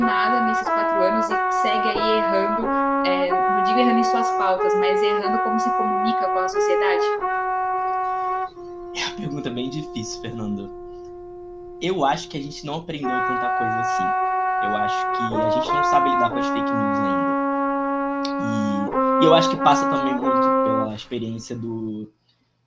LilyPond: \new Staff \with { instrumentName = "trombone" } { \time 4/4 \tempo 4 = 92 fis'4 e'4 fis'4 e'4 | cis'4 fis'2 gis'4 | fis'2 gis'4 fis'4~ | fis'4 f'2.~ |
f'1 | fis'2.~ fis'8 dis'8 | f'4 cis'2.~ | cis'4 c'4 cis'4 c'4 | }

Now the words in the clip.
nada nesses quatro anos e segue aí errando, é, não digo errando em suas pautas, mas errando como se comunica com a sociedade? É uma pergunta bem difícil, Fernando. Eu acho que a gente não aprendeu tanta coisa assim. Eu acho que a gente não sabe lidar com as fake news ainda. E, e eu acho que passa também muito pela experiência do,